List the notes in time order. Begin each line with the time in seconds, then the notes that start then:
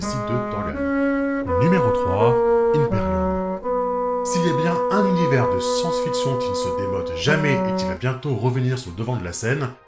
0.01 G#3
0.72 C#4
1.46 B3
2.18 A#3
2.89 F#3
3.61 B3
7.26 F#3